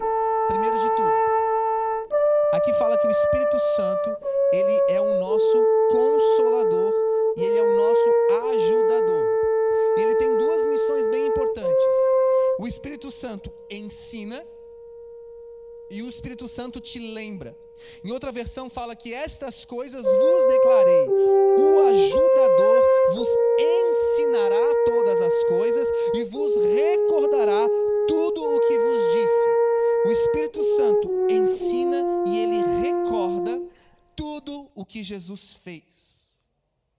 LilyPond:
\new Staff \with { instrumentName = "horn" } { \time 4/4 \tempo 4 = 57 a'2 d''2 | cis''4 a'2 ais'4 | a'2. c''4 | ais'1~ |
ais'2. c''4 | g'4 c''4 ais'2~ | ais'4 gis'2 ais'4~ | ais'4 gis'8 fis'8 f'2 | }